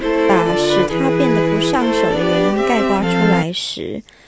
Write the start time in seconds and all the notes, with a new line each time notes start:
0.00 A3 E4 A4 C5
0.44 D3 F4 D5
0.68 B4
0.88 E3 E4 G#4 B4
1.75 A3 A4 C5
2.09 B3 D4 D5
2.20 G4
2.54 C4 E5
2.99 F3 A4 F5